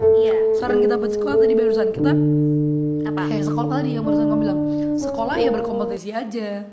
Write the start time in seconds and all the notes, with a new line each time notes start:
0.00 A3
0.66 G#3
1.31 A3
1.96 D3
4.03 D4
5.00 C#4
5.35 A#3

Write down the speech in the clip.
iya Saran kita buat sekolah tadi barusan kita apa kayak sekolah tadi yang barusan kamu bilang sekolah ya berkompetisi aja.